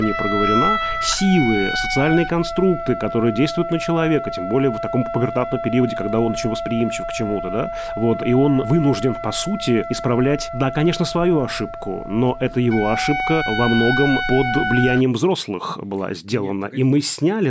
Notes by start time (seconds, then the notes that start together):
0.00 E5
1.16 F#5
2.31 E5
12.70 F#5